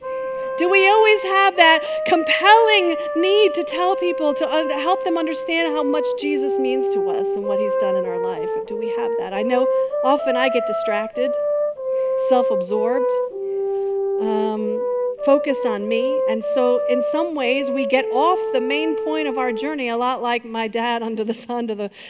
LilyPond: \new Staff \with { instrumentName = "horn" } { \time 4/4 \tempo 4 = 97 c''2~ c''8 d''8 dis''4 | d''2 c''2~ | c''4 b'4 g'2 | c''4 ais'8 a'8 ais'4 c''4 |
d''8 e''4. d''4 c''4~ | c''8 b'4 g'2 b'8~ | b'8 d''8 b'8 c''4 d''4. | cis''4 a'2. | }